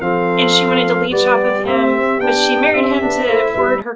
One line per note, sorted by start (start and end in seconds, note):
0.00 1.09 F3
0.00 1.09 C4
0.00 1.12 A4
0.00 1.09 F5
1.09 1.65 G3
1.09 1.63 B3
1.09 3.25 G4
1.09 1.66 D5
1.65 2.20 C4
1.65 2.18 C4
1.65 2.20 E5
2.18 2.72 B3
2.18 2.74 D4
2.18 2.73 G5
2.73 3.00 C4
2.73 3.01 C4
2.73 3.82 E5
3.00 3.27 B3
3.00 3.28 D4
3.25 3.54 A3
3.25 3.82 E4
3.25 3.52 C5
3.52 3.82 G3
3.52 3.79 B4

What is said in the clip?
and she wanted to leech off of him but she married him to forward her